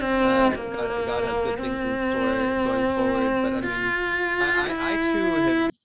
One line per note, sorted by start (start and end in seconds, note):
0.00 0.52 C4
0.55 1.58 A#3
1.58 3.62 C4
3.62 4.66 F4
4.67 5.70 E4